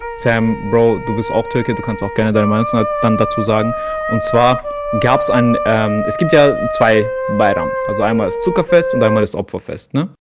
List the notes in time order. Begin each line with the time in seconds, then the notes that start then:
0.00 A#4
2.32 D5
3.46 D#5
4.63 D5
5.75 D#5
6.91 C5
8.07 A#4
8.67 C5